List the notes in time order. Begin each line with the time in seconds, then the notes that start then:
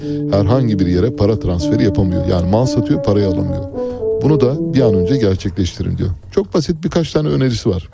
0.00 D3
1.59 D4
2.09 C#4
2.63 D4
2.92 C#4
3.20 D4
3.46 C#4
3.74 B3
3.99 A3
4.23 G#3
4.53 E3
4.77 A3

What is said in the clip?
herhangi bir yere para transferi yapamıyor. Yani mal satıyor parayı alamıyor. Bunu da bir an önce gerçekleştirin diyor. Çok basit birkaç tane önerisi var.